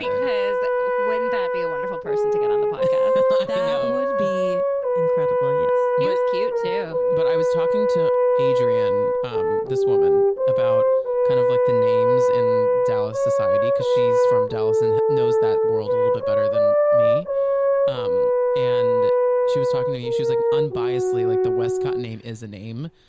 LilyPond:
\new Staff \with { instrumentName = "horn" } { \time 4/4 \tempo 4 = 87 b'2. gis'4 | c''4 cis''2 b'4~ | b'4. ais'8 b'2~ | b'4. a'8 g'4 c''4 |
b'2. cis''4 | b'4 a'2 b'8 cis''8 | d''4 cis''4 b'2~ | b'4 ais'4 fis'2 | }